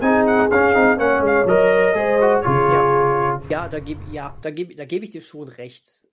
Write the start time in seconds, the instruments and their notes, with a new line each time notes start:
0.00 tuba C4, trombone D#4, horn G#4, trumpet G#5
0.26 trumpet F#5
0.50 tuba C#4, trombone C#4, trumpet F5
0.73 tuba C4, trombone D#4
0.97 tuba A#3, trombone C#4, horn C#5, trumpet F#5
1.20 tuba G#3
1.26 trumpet F5
1.45 tuba F#3, trombone A#4, trumpet D#5
1.93 tuba G#3, trombone G#4, horn C5
2.21 trombone F#4
2.41 tuba C#3, trombone F4, horn G#4, trumpet C#5